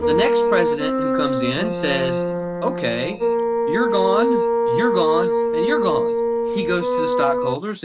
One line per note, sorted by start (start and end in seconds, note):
0.00 0.77 A#3
0.77 1.55 C4
1.55 3.15 F3
3.19 6.78 A#3
6.78 7.56 B3